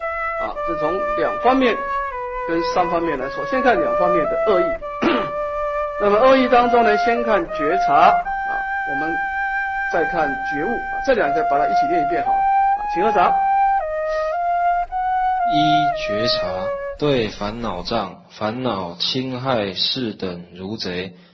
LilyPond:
\new Staff \with { instrumentName = "flute" } { \time 4/4 \tempo 4 = 113 e''4 d''2 cis''4 | b'2 cis''4 d''4 | e''4 d''2.~ | d''8 f''4 d''8 dis''8 f''4 g''8~ |
g''1~ | g''4 f''2 g''4 | gis''4 g''4 dis''4 f''4 | fis''4 f''4 dis''4 cis''4 | }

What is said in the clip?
啊，这从两方面跟三方面来说。先看两方面的恶意。那么恶意当中呢，先看觉察啊，我们。再看觉悟啊，这两个把它一起念一遍好了啊，请合掌。一觉察对烦恼障，烦恼侵害世等如贼，